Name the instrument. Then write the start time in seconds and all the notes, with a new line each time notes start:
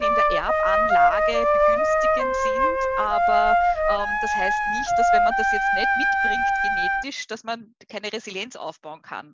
flute
0.00 D5
0.45 D#5
0.89 F5
1.10 D#5
1.32 D5
1.76 D#5
2.18 C5
3.09 F5
3.74 D#5
3.98 G#5
4.86 F5
5.30 G5